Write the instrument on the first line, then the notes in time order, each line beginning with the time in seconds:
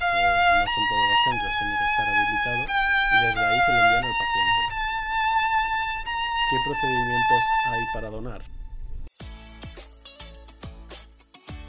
violin
0.00 F5
0.66 A#5
1.31 G#5
2.67 G5
3.35 F5
4.02 A#5
4.69 A5
6.05 A#5
6.72 A5